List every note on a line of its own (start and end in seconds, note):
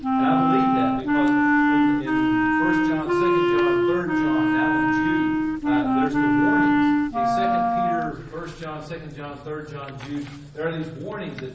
0.00 1.02 C4
1.04 2.03 D4
2.03 3.05 D#4
3.05 4.04 F4
4.04 5.57 D#4
5.62 5.82 D4
5.82 6.08 C4
6.10 7.10 D4
7.10 8.12 A#3